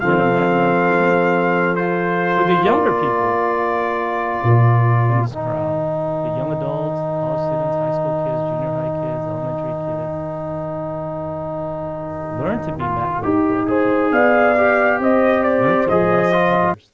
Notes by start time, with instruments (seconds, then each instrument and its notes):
0.00 tuba F3, trombone C4, horn A4, trumpet F5
1.76 trombone F4, trumpet C5
2.63 tuba A#3, horn A#4, trumpet D5
4.43 tuba A#2
5.26 tuba D#3, trombone D#4, trumpet G5
12.79 trombone F4
13.23 tuba D#4, trombone G4
13.67 trombone G#4, horn C5
14.11 tuba B3, horn D5, trumpet F5
14.56 trombone G4
14.99 tuba C4, horn C5, trumpet D#5
15.43 trumpet D5
15.88 tuba F3, trombone G#4, trumpet D#5
16.32 trombone F4